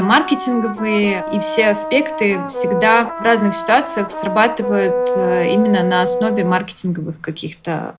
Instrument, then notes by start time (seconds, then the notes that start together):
trombone
0.00 F#4
0.77 E4
1.03 D#4
2.29 C#4
2.52 B3
3.08 E4
4.11 D#4
4.59 B3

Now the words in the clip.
маркетинговый, и все аспекты всегда в разных ситуациях срабатывают э, именно на основе маркетинговых каких-то